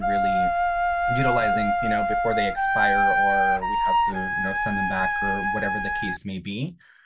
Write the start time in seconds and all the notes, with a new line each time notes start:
0.00 F5
2.55 G5
3.60 A#5
4.13 G#5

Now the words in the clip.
really utilizing, you know, before they expire or we have to, you know, send them back or whatever the case may be.